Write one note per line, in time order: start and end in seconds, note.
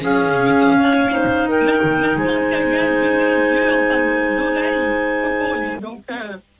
0.00 1.08 C#4
0.00 1.43 C#4
0.00 0.74 G#4
0.00 1.48 F5
0.75 1.11 C#5
1.09 5.79 D#4
1.09 1.48 C5
1.43 1.79 D#4
1.43 2.18 A#4
1.50 2.18 G5
1.83 2.16 D#3
2.16 5.77 G#3
2.16 5.79 C5
2.16 5.79 G#5